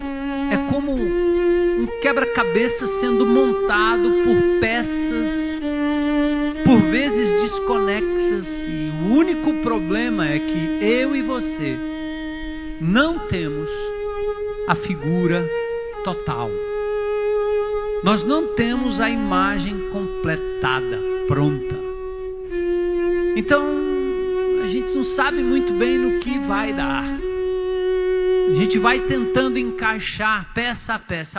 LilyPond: \new Staff \with { instrumentName = "viola" } { \time 4/4 \tempo 4 = 64 cis'4 f'4 ais'4 g'4 | f'4 dis'4 d'4 dis'8 gis'8 | g'8 f'8 dis'2.~ | dis'2 gis'2 |
ais'4 gis'2. | cis'4 fis'2. | f'4 fis'2 f'4 | cis'4 fis'2. | }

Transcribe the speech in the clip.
é como um quebra-cabeça sendo montado por peças, por vezes desconexas, e o único problema é que eu e você não temos a figura total. Nós não temos a imagem completada, pronta. Então, a gente não sabe muito bem no que vai dar. A gente vai tentando encaixar peça a peça.